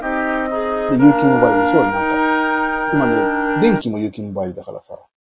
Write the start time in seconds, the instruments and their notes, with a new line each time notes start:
0.00 bassoon C4, clarinet D#4, oboe G4, flute D#5
0.50 oboe D#4, clarinet G#4
0.97 bassoon A#3, clarinet D4, oboe A#4, flute F5
1.90 bassoon D#4, clarinet D#4, flute G5
2.87 bassoon D#3, clarinet D4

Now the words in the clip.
で、UQ モバイルでしょなんか。今ね、電気も UQ モバイルだからさ、